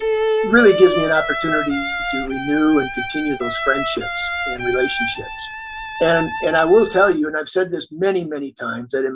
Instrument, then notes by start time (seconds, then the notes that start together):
violin
0.00 A4
0.57 D5
1.14 E5
1.69 F5
2.29 G5
3.39 E5
4.00 F5
4.58 G5
5.15 A5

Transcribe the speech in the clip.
really gives me an opportunity to renew and continue those friendships and relationships. And, and I will tell you, and I've said this many, many times, that in